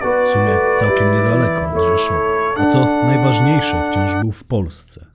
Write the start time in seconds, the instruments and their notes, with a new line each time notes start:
0.00 tuba B3, trombone F#4, horn B4, trumpet D5
0.44 tuba A3
0.86 tuba G3, trombone E4
1.29 tuba E3
1.71 tuba A3, horn A4, trumpet C#5
2.55 tuba D4, trombone D4, trumpet F#5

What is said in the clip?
W sumie całkiem niedaleko od Rzeszowa. A co najważniejsze, wciąż był w Polsce.